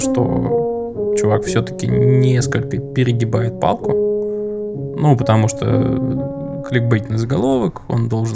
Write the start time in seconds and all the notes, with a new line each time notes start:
0.00 C4
0.46 A#3
0.95 G#3
1.45 F#3
1.89 G#3
2.39 C#3
3.32 F#3
3.81 G#3
4.74 C#3
5.19 C#4
5.69 C4
6.15 C#4